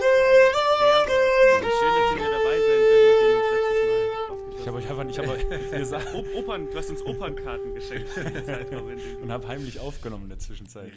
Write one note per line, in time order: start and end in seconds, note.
0.00 0.53 C5
0.53 1.06 D5
1.08 1.61 C5
1.62 2.16 A#4
2.18 4.29 A4
4.29 9.64 G4